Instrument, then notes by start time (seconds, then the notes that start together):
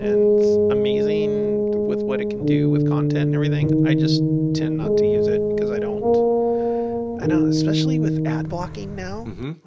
tuba
0.00 G#3
2.40 D3
3.61 D#3
4.83 G#3
6.01 A#3
7.23 D#3